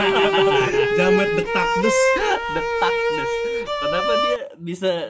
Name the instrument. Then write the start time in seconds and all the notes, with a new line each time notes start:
violin
0.00 G4
0.71 G#4
1.45 A#4
1.81 C5
2.18 A#4
3.66 D5